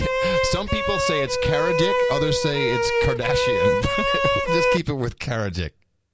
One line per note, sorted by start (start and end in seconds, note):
0.00 0.62 C5
0.67 1.26 C#5
1.26 2.52 B4
2.52 3.16 A#4
3.21 3.82 B4
3.82 4.45 C#5
4.45 4.77 B4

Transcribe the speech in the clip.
some people say it's Karadik, others say it's Kardashian. Just keep it with Karadik.